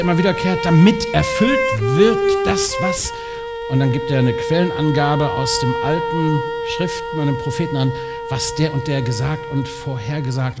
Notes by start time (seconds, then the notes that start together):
0.00 A#4
1.18 C5
1.78 G4
2.69 C5
3.03 A#4